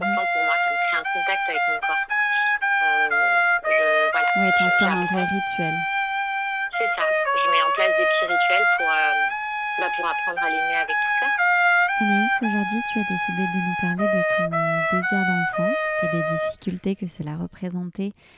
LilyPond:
\new Staff \with { instrumentName = "trumpet" } { \time 4/4 \tempo 4 = 116 f''2 g''4 f''8 g''8 | gis''4 g''4 f''4 dis''4 | f''4. gis''8 g''2~ | g''4 f''8 dis''8 cis''4 dis''4 |
f''4 g''4 gis''2 | g''4 gis''4 f''4 g''4 | gis''2. dis''4 | e''4 fis''4 dis''2 | }